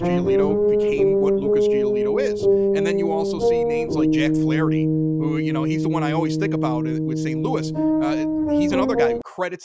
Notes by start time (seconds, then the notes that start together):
0.00 F3
0.24 G3
0.48 G#3
0.97 G3
1.42 G#3
2.41 G3
3.40 A#3
3.90 D#3
7.74 D#4
8.46 D4
8.71 C4
8.94 A#3